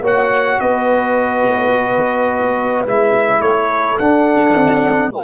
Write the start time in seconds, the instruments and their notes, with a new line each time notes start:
0.00 tuba A#3, trombone F#4, horn C#5, trumpet F#5
0.59 tuba B3, horn B4, trumpet D#5
2.85 tuba G#3, trombone E4, trumpet E5
3.40 tuba A3, horn A4, trumpet C#5
3.98 tuba D4, trombone D4, trumpet F#5
4.54 tuba C4